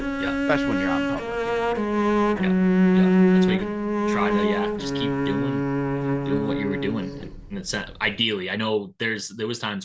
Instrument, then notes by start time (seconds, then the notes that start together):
cello
0.00 C#4
1.18 A#3
1.76 G#3
2.38 F#3
3.59 G#3
4.78 C#3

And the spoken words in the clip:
Yeah. Especially when you're out in public, you know. Yeah Yeah. that's why you could try to yeah just keep doing doing what you were doing and and it's ideally i know there's there was times